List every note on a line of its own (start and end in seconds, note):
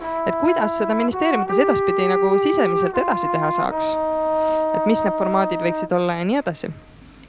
0.00 1.11 E4
1.11 1.48 F#4
1.48 2.93 G4
2.93 3.67 F4
3.68 5.90 D#4